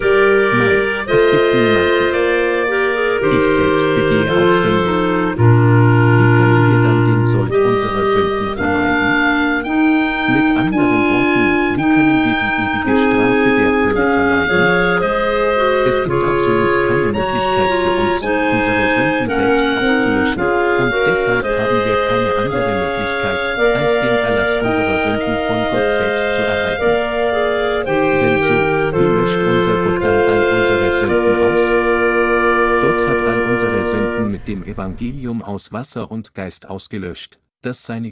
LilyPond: <<
  \new Staff \with { instrumentName = "oboe" } { \time 4/4 \tempo 4 = 56 d''4 dis''4 d''4 c''4~ | c''4 ais'2 dis''4 | f''4 g''4 gis''4 g''4 | gis''4 f''4 dis''4 cis''4 |
ais''4 gis''4 fis''4 f''4 | dis''4 f''2 g''8 f''8~ | f''2 g''4 c''4 | f''4 d''2. | }
  \new Staff \with { instrumentName = "clarinet" } { \time 4/4 ais'4 c''4. ais'4. | a'4 f'2 ais'4~ | ais'1 | gis'4. cis''8 c''4 gis'4 |
cis''4 c''4 ais'4 gis'8 ais'8 | c''4 cis''4 d''4 dis''4~ | dis''4 d''4 c''8 ais'8 a'4 | c''4 ais'2. | }
  \new Staff \with { instrumentName = "clarinet" } { \time 4/4 g'4 f'4. g'16 gis'16 g'4 | f'8 dis'8 d'2 g'4 | d'4 dis'4 f'4 dis'4~ | dis'4 cis'8 gis'4 fis'8 f'4 |
fis'8 f'8 dis'4 cis'8 dis'8 f'8 fis'8 | gis'2 ais'2 | c''4 ais'8 gis'8 g'4 f'4~ | f'1 | }
  \new Staff \with { instrumentName = "tuba" } { \time 4/4 g4 a4 ais4 dis4 | f4 ais,2 g4 | ais4 dis'4 d'4 dis'4 | c'4 cis'8 f8 gis4 cis4 |
fis4 gis4 ais8 c'8 cis'4 | gis4 cis'4 ais4 dis'4 | gis4 ais4 dis4 f4 | a4 ais2. | }
>>